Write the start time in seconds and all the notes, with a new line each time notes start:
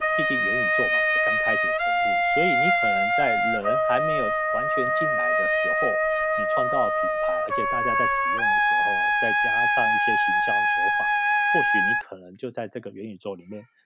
0.00 D#5
1.78 F5
3.64 D#5
7.49 C#5
8.38 G#5